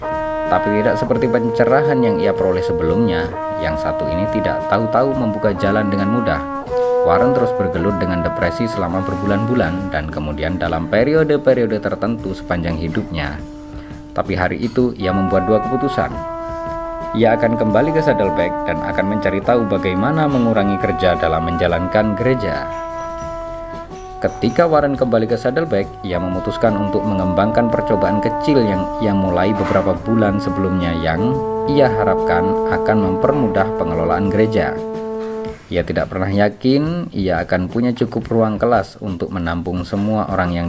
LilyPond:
\new Staff \with { instrumentName = "trombone" } { \time 4/4 \tempo 4 = 54 dis'4 ais2 dis'4~ | dis'4 cis'4 b4 e'4 | cis'4 d'2.~ | d'4. fis'4 e'4 d'8~ |
d'4. cis'4 fis'4 e'8~ | e'4. fis'2 e'8 | d'2. cis'4 | a1 | }